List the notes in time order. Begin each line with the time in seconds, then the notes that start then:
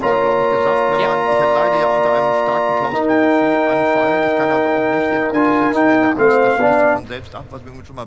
0.00 A#3 F4 C#5 A#5
1.25 D5
2.91 D#4 A#4
3.07 G5
5.32 D4 F4 G#5
5.71 D#4 G5
6.17 A3 C4 C5 F5
6.57 B3 D4 D5